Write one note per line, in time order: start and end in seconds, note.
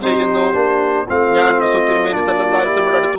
0.00 0.53 C4
0.00 0.53 D#4
0.00 1.06 G4
0.00 1.07 C5
0.53 1.06 A#3
0.53 1.06 D4
1.06 2.14 A3
1.06 2.10 C4
1.06 2.64 F4
1.06 1.60 F5
1.60 2.12 D#5
2.10 3.16 A#3
2.10 2.62 D4
2.10 3.16 D5
2.62 3.15 E4
2.62 3.16 G4